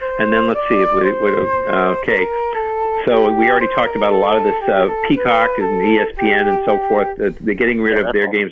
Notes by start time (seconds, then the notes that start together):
0.00 C5
0.53 D5
1.03 C5
2.07 A#4
2.54 A4
3.09 G4
3.59 C5
3.84 A#4
4.09 A4
4.60 G4
4.87 A4
5.15 B4
5.60 A4
6.16 G4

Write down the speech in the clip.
And then let's see if we would. Uh, okay, so we already talked about a lot of this uh, Peacock and ESPN and so forth. Uh, they're getting rid yeah, of their games.